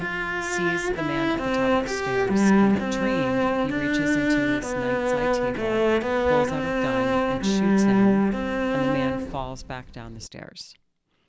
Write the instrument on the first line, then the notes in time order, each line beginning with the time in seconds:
cello
0.00 F4
0.96 E4
1.38 C4
1.87 G4
2.28 G3
2.79 C4
3.69 D4
4.62 B3
5.57 A3
6.01 B3
6.47 C4
7.41 G3
8.32 C4